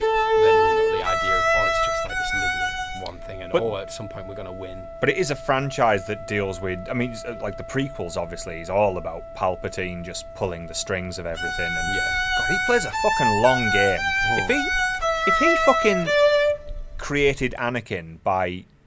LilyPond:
\new Staff \with { instrumentName = "violin" } { \time 4/4 \tempo 4 = 116 a'2 e''2 | fis''2 e''2~ | e''1~ | e''1~ |
e''1~ | e''2 fis''2~ | fis''4 a''4 fis''4 g''4 | fis''4 e''2 d''4 | }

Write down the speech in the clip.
than you know the idea of oh it's just like this linear one thing and But- oh at some point we're gonna win But it is a franchise that deals with. I mean, uh, like the prequels, obviously, is all about Palpatine just pulling the strings of everything. And Yeah. God, he plays a fucking long game. Oh. If he, if he fucking created Anakin by